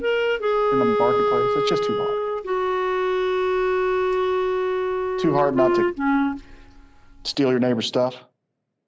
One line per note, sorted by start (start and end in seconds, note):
0.00 0.40 A#4
0.40 2.44 G#4
2.44 5.50 F#4
5.53 5.94 F4
5.94 6.35 C#4